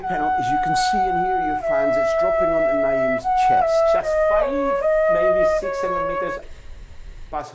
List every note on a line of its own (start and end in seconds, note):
0.00 1.60 F#5
1.60 3.20 E5
3.21 3.61 F#5
3.61 4.01 E5
4.02 4.41 D#5
4.41 4.80 C#5
4.80 5.60 D#5
5.61 6.41 C#5